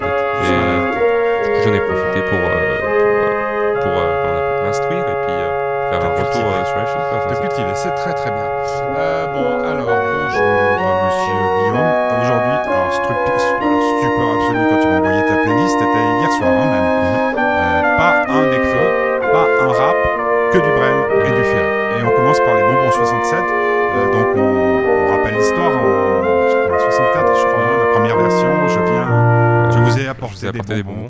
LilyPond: <<
  \new Staff \with { instrumentName = "trumpet" } { \time 4/4 \tempo 4 = 64 f''2 dis''2 | f''1~ | f''2~ f''8 fis''8 gis''8 ais''8~ | ais''8 gis''2 ais''4 g''8 |
gis''8 ais''4 gis''4 g''8 f''8 dis''8~ | dis''8 f''8 dis''8 d''4 dis''4 c''8~ | c''8 d''4. dis''2 | f''8 dis''8 d''4 c''4 ais'4 | }
  \new Staff \with { instrumentName = "horn" } { \time 4/4 cis''2. c''4 | cis''1~ | cis''2. b'8 cis''8 | ais'8 dis''4 cis''8 b'8 ais'4.~ |
ais'4. c''4 d''4 c''8~ | c''4. ais'2 c''8~ | c''8 ais'8 gis'8 g'4. gis'8 ais'8 | c''4. ais'4 a'8 f'4 | }
  \new Staff \with { instrumentName = "trombone" } { \time 4/4 gis'4 ais'2 gis'4~ | gis'1~ | gis'2~ gis'8 fis'4.~ | fis'4. f'2 dis'8~ |
dis'8 f'4 dis'4 d'4 g'8~ | g'8 f'2 g'4 f'8~ | f'2 dis'8 d'8 c'4~ | c'8 f'4. dis'4 d'4 | }
  \new Staff \with { instrumentName = "tuba" } { \time 4/4 cis'8 c'8 ais8 gis8 fis4 gis4 | cis1~ | cis4. cis'8 b8 ais8 gis8 fis8~ | fis8 b4 cis'4 d'4 dis'8~ |
dis'8 d'4 c'4 b4 c'8 | ais8 a4 ais8 gis8 g4 a8~ | a8 ais4 b8 c'8 ais8 gis8 g8 | a4 ais4 f4 ais,4 | }
>>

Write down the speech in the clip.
tête. Juste et mal à la tête. du coup j'en ai profité pour, euh, pour, pour euh, comment on appelle, m'instruire, et puis... faire un retour cultiver. euh, sur les choses. Quoi. Enfin, c'est- cultiver, c'est très très bien. Euh, bon, alors bonjour Monsieur Guillaume. Aujourd'hui, alors, alors stupeur absolu quand tu m'as envoyé ta playlist, c'était hier soir hein, même. Mhm. Euh, pas un Necfeu, pas un rap, que du Brel et Mhm. du Ferré. Et on commence par les bonbons 67. Euh, donc on, on rappelle l'histoire en quoi 64 je crois, Mhm. hein, la première version. Je viens, Ouais, je vous ai apporté, vous ai apporté des, bonbons.